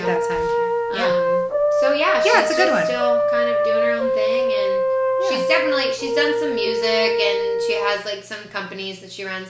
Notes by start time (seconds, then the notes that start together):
0.02 A#4
1.00 C5
1.50 D5
2.00 D#5
2.99 D5
3.99 C5
6.00 A#4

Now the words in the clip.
at that time. Yeah. Um. So yeah, she's Yeah, it's a good just one. still kind of doing her own thing, and Yeah. she's definitely she's done some music, and she has like some companies that she runs